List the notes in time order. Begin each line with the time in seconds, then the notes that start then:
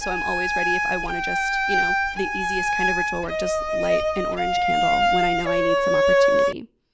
0.00 G#5
1.08 G5
2.16 G#5
3.28 D#5
4.36 F5
5.45 C#5